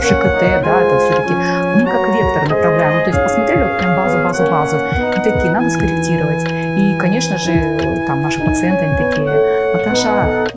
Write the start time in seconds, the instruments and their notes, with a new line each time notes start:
0.00 tuba A#3, trombone C#4, horn C#5, trumpet F#5
0.34 trombone D#4
0.62 tuba G#3, trombone F4, horn C5, trumpet G#5
1.24 tuba F3, trombone C#4, horn C#5
1.84 tuba F#3, trombone F#4, trumpet A#5
2.48 tuba G#3, trombone G#4, horn C5, trumpet D#5
3.11 tuba C#4, horn C#5, trumpet F5
4.03 tuba B3
4.33 tuba A#3, trombone C#4, trumpet F#5
4.95 tuba B3, trombone D#4, horn B4
5.56 tuba E3, trombone E4, trumpet G#5
7.44 tuba E4
8.40 tuba D#4
8.67 tuba C#4, horn C#5
8.98 tuba B3
9.25 tuba A3, trumpet F#5
9.89 tuba B3, trombone D#4, horn B4
10.21 horn A4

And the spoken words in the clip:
ЖКТ, да, это все-таки, мы как векторы направляем, ну, то есть посмотрели вот прям базу, базу, базу, и такие, надо скорректировать. И, конечно же, там наши пациенты, они такие, Наташа,